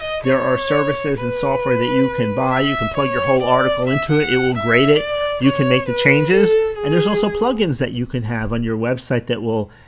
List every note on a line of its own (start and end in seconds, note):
0.00 0.23 D#5
0.24 1.14 C#5
1.16 2.50 B4
2.50 2.94 E5
2.94 3.39 C#5
3.40 3.85 D5
3.86 4.08 E5
4.08 4.53 F#5
4.55 4.95 E5
4.95 5.40 D5
5.43 5.86 C#5
5.86 6.31 B4
6.31 6.74 A4
6.74 7.65 G#4